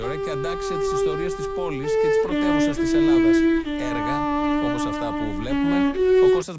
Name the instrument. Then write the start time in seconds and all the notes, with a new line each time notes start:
viola
0.01 G4
1.83 A4
2.29 D4
2.76 E4
3.64 D4
5.48 C#4
5.94 F#4